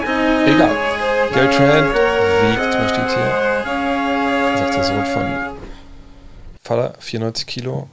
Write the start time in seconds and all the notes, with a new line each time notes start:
0.00 C4 D#4 D#5 G#5
0.66 G#3 G#4 C#5
0.99 C5
1.29 C#4 C#5 F5
1.92 A#3 A#4 F#5
2.55 C4 G#4 D#5
3.06 C5
3.19 G#3
3.64 C#4 C#5 F5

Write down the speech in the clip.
Egal. Gary Trent wiegt, was steht hier? Sagt der Sohn von Vater, 94 Kilo.